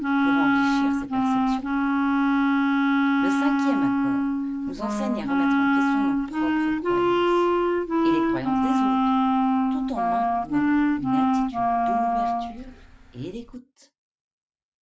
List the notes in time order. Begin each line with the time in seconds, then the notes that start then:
0.00 C#4
1.08 C4
1.62 C#4
4.75 G#3
5.24 C#4
6.29 D#4
6.82 F4
7.86 E4
8.41 C4
9.92 A#3
10.48 D4
11.00 C4
11.50 A#3